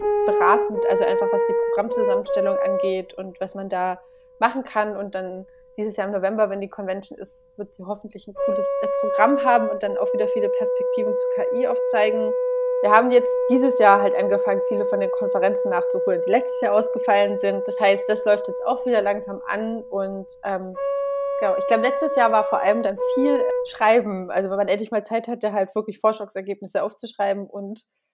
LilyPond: \new Staff \with { instrumentName = "horn" } { \time 4/4 \tempo 4 = 81 gis'4 ais'4. b'8 cis''4 | b'1~ | b'2.~ b'16 cis''8.~ | cis''4~ cis''16 b'2~ b'8.~ |
b'1~ | b'1~ | b'1 | cis''2. b'4 | }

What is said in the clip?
beratend, also einfach was die Programmzusammenstellung angeht und was man da machen kann. Und dann dieses Jahr im November, wenn die Convention ist, wird sie hoffentlich ein cooles äh, Programm haben und dann auch wieder viele Perspektiven zu KI aufzeigen. Wir haben jetzt dieses Jahr halt angefangen, viele von den Konferenzen nachzuholen, die letztes Jahr ausgefallen sind. Das heißt, das läuft jetzt auch wieder langsam an und ähm, Genau, ich glaube, letztes Jahr war vor allem dann viel Schreiben. Also, wenn man endlich mal Zeit hatte, halt wirklich Forschungsergebnisse aufzuschreiben und